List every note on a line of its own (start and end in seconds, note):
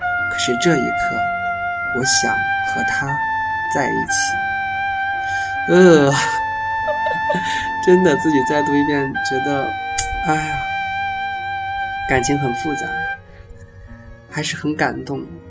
0.00 2.02 F5
2.02 3.03 G5
3.06 4.07 A5
4.07 6.10 G5
6.10 9.13 A5
9.13 13.20 G5